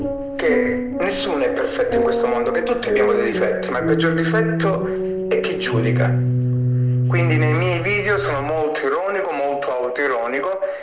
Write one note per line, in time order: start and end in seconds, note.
0.00 0.47 C#4
0.47 0.91 B3
0.91 1.86 C#4
1.90 2.84 A#3
2.84 3.31 G#3
3.31 3.79 F#3
3.80 4.75 E3
4.77 5.72 F#3
5.72 7.62 B2